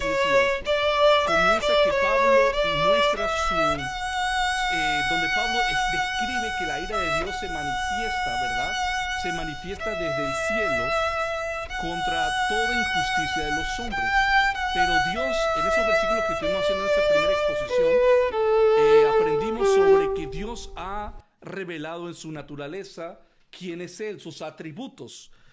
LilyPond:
\new Staff \with { instrumentName = "violin" } { \time 4/4 \tempo 4 = 95 cis''4 d''4 e''8 d''8 cis''4 | d''4 e''4 fis''2~ | fis''2. e''8 fis''8~ | fis''2.~ fis''8 e''8~ |
e''2~ e''8 fis''4.~ | fis''2 g''4 fis''4 | e''2 d''2 | b'4 a'2 g'4 | }